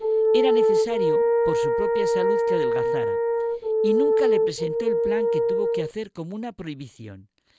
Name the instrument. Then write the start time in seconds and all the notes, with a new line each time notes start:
horn
0.00 A4
0.88 A#4
3.62 A4
4.58 A#4